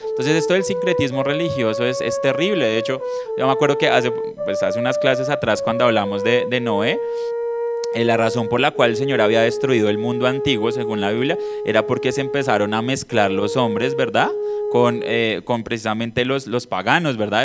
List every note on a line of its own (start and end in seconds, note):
0.00 0.55 A4
0.56 1.10 B4
1.10 2.99 C#5
2.99 3.25 B4
3.25 4.34 A4
4.37 5.46 D5
5.48 6.01 C#5
6.01 6.53 B4
6.53 8.71 A#4
8.71 13.07 G#4
13.10 14.15 A#4
14.15 15.24 G#4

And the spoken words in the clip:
Entonces esto del sincretismo religioso es, es terrible. De hecho, yo me acuerdo que hace, pues hace unas clases atrás cuando hablamos de, Noé, la razón por la cual el Señor había destruido el mundo antiguo, según la Biblia, era porque se empezaron a mezclar los hombres, ¿verdad? Con, eh, con precisamente los, los paganos, ¿verdad?